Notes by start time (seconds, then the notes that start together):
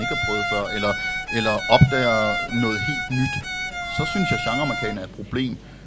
0.00 F5
0.64 F#5
1.27 G#5
1.57 F#5
1.88 F5
2.48 F#5
3.11 G#5
3.43 F#5
3.71 F5